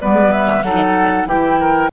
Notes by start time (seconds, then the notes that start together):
0.00 G3 B3 B4 D5
0.32 E5
0.62 F#3 D#4 A4 F#5
1.25 E3 E4 G4 G5
1.60 A#4